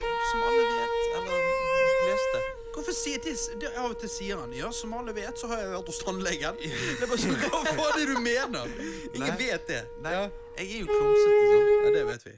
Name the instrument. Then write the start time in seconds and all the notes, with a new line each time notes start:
violin
0.01 A#4
1.27 C5
2.54 A#4
10.86 G#4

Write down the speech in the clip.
som alle vet, eller de fleste Hvorfor sier det, det Av og til sier han ja, som alle vet, så har jeg vært hos tannlegen. Det er bare sånn, Hva faen er det du mener? Ingen Nei. vet det. Nei, Ja. jeg er jo klumsete, sant? ja, det vet vi.